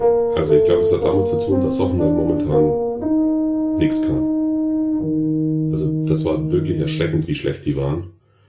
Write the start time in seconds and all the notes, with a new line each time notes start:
0.00 A#3
0.47 A3
1.00 A#3
1.50 C4
1.98 D4
2.50 A#3
3.01 D#4
5.00 D#3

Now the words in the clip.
Also ich glaube, es hat damit zu tun, dass Hoffenheim momentan nichts kann. Also das war wirklich erschreckend, wie schlecht die waren.